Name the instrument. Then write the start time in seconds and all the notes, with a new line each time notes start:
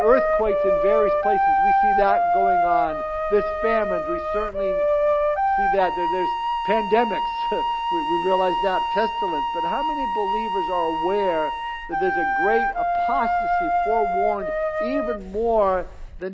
flute
0.00 D#5
0.44 D5
1.22 G5
2.06 F5
2.86 D#5
4.53 D5
5.35 G5
5.77 A#5
11.91 G5
12.74 F5
14.38 D#5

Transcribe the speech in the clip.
earthquakes in various places. We see that going on. There's famines. We certainly see that. There, there's pandemics. we, we realize that. Pestilence. But how many believers are aware that there's a great apostasy forewarned even more than